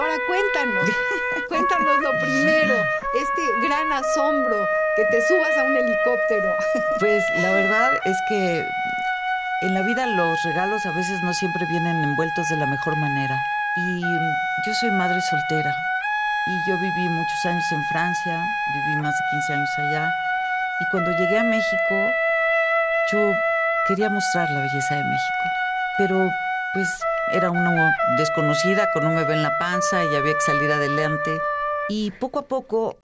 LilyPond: \new Staff \with { instrumentName = "trumpet" } { \time 4/4 \tempo 4 = 60 b'4. cis''8 dis''4 cis''4 | dis''2. e''4 | fis''2 gis''2~ | gis''2 fis''2 |
gis''2. fis''4~ | fis''4 e''2. | fis''2. e''8 fis''16 g''16 | e''4.~ e''16 d''2~ d''16 | }